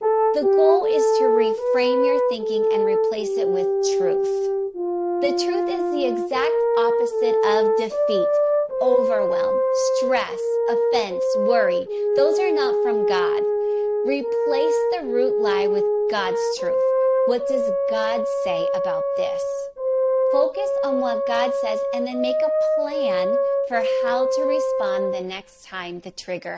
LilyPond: \new Staff \with { instrumentName = "horn" } { \time 4/4 \tempo 4 = 76 a'8 g'8 a'4 b'4 a'4 | g'2 f'2 | ais'4 a'4 d''4 c''4~ | c''4 ais'4 c''4 gis'4~ |
gis'2 ais'4 gis'4~ | gis'8 ais'8 c''4 cis''2~ | cis''4 c''4 cis''2 | dis''4 cis''4 c''2 | }